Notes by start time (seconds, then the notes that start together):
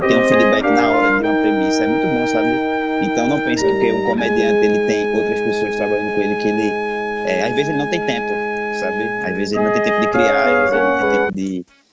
0.00 C4 G4 C5 D#5
0.31 G#4
0.61 D4 G4 A#4 F5
0.91 F4
1.19 D#4 G5
3.56 G3 A#5
4.17 G#3 C5 G#5
9.53 G#4 D#5
10.11 C#4 C#5 F5
10.43 B3
10.70 A#3 C#4 F#5
11.00 G#3 B4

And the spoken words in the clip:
tem um feedback na hora de uma premissa é muito bom, sabe? Então não pense É. que porque um comediante ele tem outras pessoas trabalhando com ele que ele é, às vezes ele não tem tempo, sabe? Às vezes ele não tem tempo de criar, às vezes ele não tem tempo de,